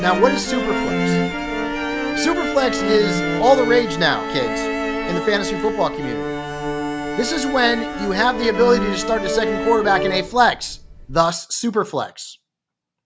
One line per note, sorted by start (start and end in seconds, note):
0.00 0.44 G3
0.00 0.20 D#4
0.00 0.43 A#4
0.00 0.21 D#5
0.20 0.41 D4
0.20 0.44 G5
0.44 0.87 A3
0.44 1.30 C4
0.44 0.66 C5
0.44 1.71 F5
0.66 0.87 A#4
0.88 1.30 F3
0.88 1.29 A4
1.29 1.49 A#3
1.29 2.58 D4
1.29 2.14 A#4
1.49 1.70 A3
1.71 1.92 A#3
1.71 2.35 G5
1.94 2.15 C4
2.15 2.56 D4
2.15 8.10 A4
2.35 2.56 F5
2.56 2.77 A3
2.56 3.00 C#4
2.56 2.99 E5
2.80 2.99 G3
2.99 3.20 F3
2.99 3.85 D4
2.99 3.42 F5
3.23 3.43 E3
3.43 3.86 D3
3.43 3.84 F#5
3.84 5.99 A3
3.84 5.99 C#4
3.84 5.97 E5
5.98 7.24 D3
5.98 9.40 D4
5.98 8.53 F#5
7.24 7.88 D4
7.90 8.11 C#4
8.12 8.32 B3
8.12 8.98 B4
8.32 8.53 A3
8.53 8.95 G3
8.53 9.15 E5
8.95 9.80 A3
8.95 10.26 A4
9.15 9.37 D5
9.40 9.81 C#4
9.40 9.83 E5
9.81 10.26 D3
9.81 10.24 F#4
9.81 10.26 D5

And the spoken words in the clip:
Now, what is Superflex? Superflex is all the rage now, kids, in the fantasy football community. This is when you have the ability to start a second quarterback in a flex, thus Superflex.